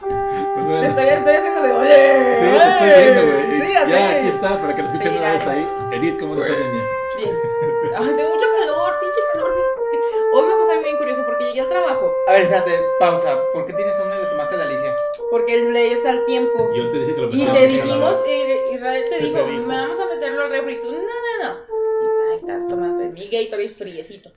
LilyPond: \new Staff \with { instrumentName = "horn" } { \time 4/4 \tempo 4 = 83 g'1~ | g'1~ | g'4 c''4 ais'4 a'4 | d''4 c''8 ais'8 a'4 d''4 |
c''2. d''4~ | d''4 ais'2. | c''2 ais'2~ | ais'2 a'4 f'4 | }